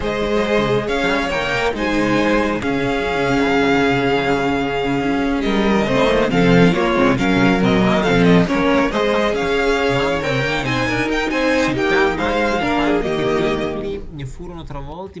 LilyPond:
<<
  \new Staff \with { instrumentName = "violin" } { \time 4/4 \tempo 4 = 138 dis''2 f''4 g''4 | gis''2 f''2~ | f''1~ | f''8 dis''2 f''4 cis''8~ |
cis''8 f''4 dis''4 f''8 dis''8 cis''8~ | cis''8 dis''4 f''2 g''8~ | g''8 gis''4 g''8 gis''4 g''4 | f''2 dis''2 | }
  \new Staff \with { instrumentName = "violin" } { \time 4/4 c''2 cis''2 | c''2 gis'2~ | gis'1~ | gis'8 ais'4 c''4 a'4 f'8~ |
f'8 ais'2 a'4 ais'8~ | ais'8 c''4 cis''2~ cis''8~ | cis''8 c''8 ais'4 c''4 g'4 | c''4 ais'8 gis'8 g'2 | }
  \new Staff \with { instrumentName = "viola" } { \time 4/4 gis'2. ais'4 | dis'2 cis'2~ | cis'1~ | cis'4. c'8 ais8 c'4 ais8 |
c'8 cis'4 c'8 ais8 c'4 cis'8~ | cis'8 gis'2. ais'8~ | ais'8 dis'2.~ dis'8~ | dis'4 d'4 ais2 | }
  \new Staff \with { instrumentName = "cello" } { \time 4/4 gis2 cis'4 ais4 | gis2 cis'2 | cis2.~ cis8 cis'8~ | cis'8 g4 a4 f4 ais8 |
gis8 fis2 f4 ais8~ | ais8 gis4 cis'2 c'8 | ais8 c'8 d'8 dis'8 c'4 ais4 | gis4 ais4 dis2 | }
>>